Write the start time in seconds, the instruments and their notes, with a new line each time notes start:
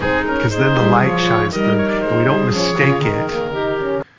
0.00 double bass G#3, horn C4, clarinet D#4, oboe G#4
0.25 horn C#4, oboe A#4
0.49 horn D#4, clarinet G#4, oboe C5
0.77 double bass G3
1.00 double bass F3, horn F4, oboe C#5
1.49 double bass G3, horn D#4, clarinet A#4, oboe D#5
1.77 oboe C#5
1.88 oboe D5
2.00 double bass G#3, oboe C5
2.27 double bass G3, clarinet G#4
2.49 double bass F3, horn C#4, oboe C#5
2.78 double bass C#3, horn F4
3.00 double bass D#3, horn D#4, oboe A#4
3.28 horn A#3
3.52 horn D#4, clarinet G4
3.78 horn C#4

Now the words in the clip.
Because then the light shines through and we don't mistake it.